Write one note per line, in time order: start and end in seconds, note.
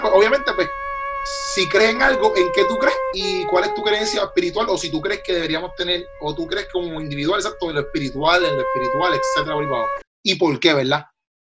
0.00 2.09 C#5
2.10 3.15 C5
3.19 4.21 G#4
4.21 8.39 C#5
8.39 9.44 C5
9.45 9.98 C#5